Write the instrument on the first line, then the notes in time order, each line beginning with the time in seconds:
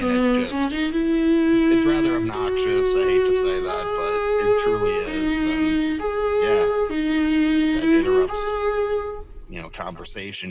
viola
0.00 B3
0.50 C#4
0.71 D#4
0.92 E4
2.34 F#4
3.67 G#4
5.07 D#4
5.99 G#4
6.90 D#4
7.81 E4
8.02 F#4
8.28 G#4